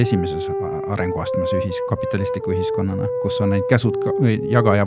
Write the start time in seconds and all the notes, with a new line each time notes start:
0.01 G4
0.96 A4
1.23 C5
1.68 B4
1.95 C5
2.16 B4
2.39 A4
2.88 B4
3.81 G4
4.33 G#4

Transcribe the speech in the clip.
esimeses arenguastmes ühis, kapitalistliku ühiskonnana, kus on ainult käsud või jaga ja